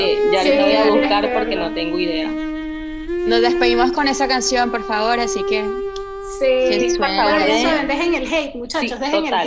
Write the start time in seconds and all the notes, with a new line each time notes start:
0.00 G#4
0.41 D4
1.32 D#4
3.07 F4
3.98 G4
6.62 F4
7.03 D#4